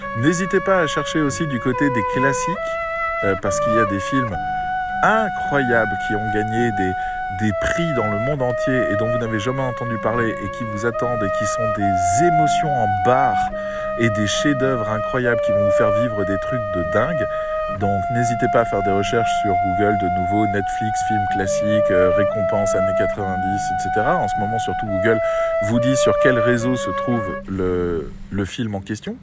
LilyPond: \new Staff \with { instrumentName = "flute" } { \time 4/4 \tempo 4 = 70 cis''2 b'4 e''4 | d''8 cis''8 fis''2.~ | fis''8. e''4 dis''4 cis''4~ cis''16~ | cis''8. dis''4 f''4 fis''4 dis''16~ |
dis''4.~ dis''16 d''4 dis''4~ dis''16~ | dis''8. f''2.~ f''16 | fis''4 d''4 e''4 fis''4~ | fis''4 e''4 d''4 cis''4 | }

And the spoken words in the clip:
N'hésitez pas à chercher aussi du côté des classiques euh, parce qu'il y a des films incroyables qui ont gagné des, des prix dans le monde entier et dont vous n'avez jamais entendu parler et qui vous attendent et qui sont des émotions en barre et des chefs-d'œuvre incroyables qui vont vous faire vivre des trucs de dingue. Donc n'hésitez pas à faire des recherches sur Google de nouveau, Netflix, films classiques, euh, récompenses années 90, etc. En ce moment, surtout Google vous dit sur quel réseau se trouve le, le film en question.